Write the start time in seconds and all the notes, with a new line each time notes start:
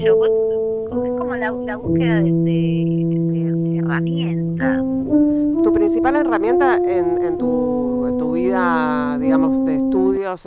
0.00 A3
0.91 B3
1.85 E3
4.59 C4
5.09 D4
5.53 E4
6.46 F4
7.39 B3
9.21 C4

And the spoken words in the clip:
yo, es como la, búsqueda de, herramientas. ¿Tu principal herramienta en, en, tu, en tu vida, digamos, de estudios